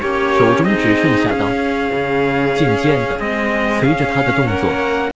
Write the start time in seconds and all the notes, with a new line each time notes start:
0.00 A#3 C#4 G4 C#5
0.63 C4 D#4 G#4 D#5
1.27 C#4 F5
1.92 C#3
2.55 C#4
3.19 G#3 C4 D#5
3.83 C#4 F5
4.46 A#3 A#4 F#5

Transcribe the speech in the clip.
手中只剩下刀。渐渐的，随着他的动作，